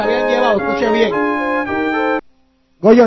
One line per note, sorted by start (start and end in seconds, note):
0.00 0.57 G#3
0.00 0.56 D#4
0.00 0.56 C5
0.00 0.55 G#5
0.57 0.84 C#4
0.57 1.12 C#4
0.57 1.38 G#4
0.57 0.79 F5
0.79 1.06 A#5
0.85 1.10 D#4
1.10 1.67 D4
1.10 1.65 F4
1.10 1.65 G#5
1.38 1.65 C5
1.65 2.19 D#4
1.65 1.92 G4
1.65 1.94 A#4
1.65 2.19 G5
1.92 2.19 A4
1.92 2.19 C5